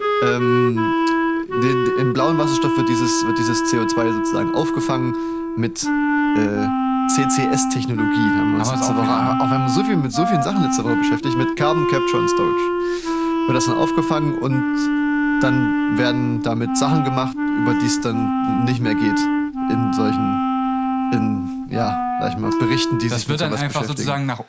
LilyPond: \new Staff \with { instrumentName = "clarinet" } { \time 4/4 \tempo 4 = 83 gis'8 fis'8 e'4 fis'4 e'4~ | e'1 | d'4 c'2 d'4 | c'2 ais8 c'8 d'8 e'8 |
f'2 e'2 | d'2. c'4 | d'4 c'4 d'4 c'4~ | c'2 b4 e'4 | }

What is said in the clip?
Ähm, den, Im blauen Wasserstoff wird dieses, wird dieses CO2 sozusagen aufgefangen mit äh, CCS-Technologie. Da haben wir uns Haben wir letzte auch Woche, wieder, ne? auch wir haben uns so viel mit so vielen Sachen letzte Woche beschäftigt, mit Carbon Capture and Storage. Wird das dann aufgefangen und dann werden damit Sachen gemacht, über die es dann nicht mehr geht in solchen, in, ja, sag ich mal, Berichten, die Das sich wird mit dann einfach sozusagen nach,